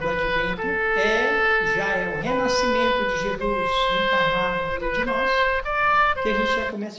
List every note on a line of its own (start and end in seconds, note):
0.00 0.56 B4
0.57 2.25 A4
2.25 3.37 B4
3.40 4.80 C5
4.80 5.06 B4
5.06 5.62 C5
5.64 6.16 D5
6.16 6.72 C5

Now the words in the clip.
do advento é já é o renascimento de Jesus encarnado no meio de nós, que a gente já começa